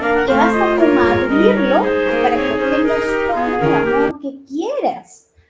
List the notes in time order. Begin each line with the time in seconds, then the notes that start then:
0.00 A#3 D4 A#4 F5
0.14 F#5
0.26 A3 C4 C5 F5
0.52 F4 D#5
0.76 A#3 A#4 C#5
1.05 G#3
1.28 G3 D#4 D#5
1.54 C#5
1.81 G#3 G#4 C5
2.09 A#3
2.34 C4 C#5
2.58 C#4 C5
2.84 D#4 A#4
3.07 G4
3.33 B3 G#4
3.59 D#3 C#4 A#4
3.85 A#3 G4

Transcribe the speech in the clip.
que basta con abrirlo para que obtengas todo el amor que quieras.